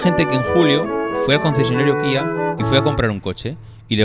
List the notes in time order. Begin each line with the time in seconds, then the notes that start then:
0.00 B3 D4 F#4 D5
0.42 G#3 B3 E4
0.84 A3 C#4 C#5
1.09 G#3 B3
1.29 F#3 A3 A4 D5
1.51 E3 C#5
1.72 D3 F#4 B4
2.15 E3 E4 G#4
2.35 D4
2.57 A2 C#4 E4 A4